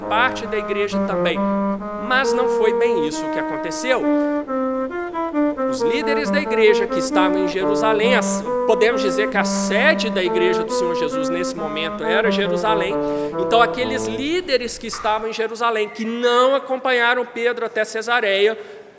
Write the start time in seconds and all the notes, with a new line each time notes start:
0.00 G#2
0.43 G#3
0.91 G3
1.09 F3
1.33 G3
1.78 G#3
2.21 A#3
3.10 D#4
3.99 D4
4.46 C4
4.89 F4
5.12 E4
5.32 D4
5.56 C4
5.78 A#3
5.99 A3
6.23 G3
6.43 A3
6.65 A#3
6.87 C4
7.09 D4
7.59 D3
8.01 G3
8.43 B3
8.89 C4
9.33 G3
10.23 A3
10.66 B3
11.09 C4
11.56 G#3
12.01 A3
12.23 G3
12.43 F3
12.64 E3
12.88 D3
13.31 E3
13.80 A2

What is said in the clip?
parte da igreja também. Mas não foi bem isso que aconteceu. Os líderes da igreja que estavam em Jerusalém, podemos dizer que a sede da igreja do Senhor Jesus nesse momento era Jerusalém. Então, aqueles líderes que estavam em Jerusalém, que não acompanharam Pedro até Cesareia,